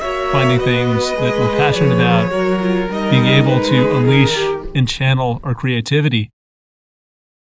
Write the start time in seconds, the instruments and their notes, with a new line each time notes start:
0.00 cello A#3, viola F#4, violin C#5 E5
0.57 cello B3, violin B4 D#5
1.16 cello G#3, viola G#4
1.73 cello F3, violin C#5
2.30 cello F#3, viola F#4, violin A#4
2.60 viola F4
2.89 cello G3, viola D#4, violin D#5
3.46 cello G#3, violin B4
3.73 violin G#4
4.04 cello D#3, violin A#4
4.34 violin G4